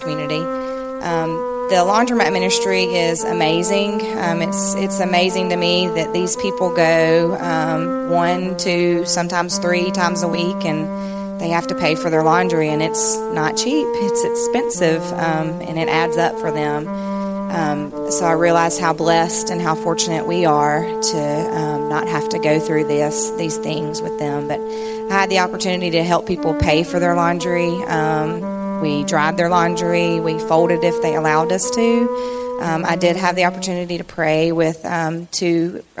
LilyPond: \new Staff \with { instrumentName = "bassoon" } { \time 4/4 \tempo 4 = 57 c'4 b4 ais4 a4 | g4 a4 b4 c'4 | f4 g2 c'8 ais8 | a4 ais4 f4 ais8 a8 |
g4 d4 a2~ | a1~ | a4 d'8 cis'8 b8 a8 g4 | a4 ais4 b4 fis4 | }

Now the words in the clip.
community. Um, the laundromat ministry is amazing. Um, it's it's amazing to me that these people go um, one, two, sometimes three times a week, and they have to pay for their laundry, and it's not cheap. It's expensive, um, and it adds up for them. Um, so I realize how blessed and how fortunate we are to um, not have to go through this these things with them. But I had the opportunity to help people pay for their laundry. Um, we dried their laundry. We folded if they allowed us to. Um, I did have the opportunity to pray with um, two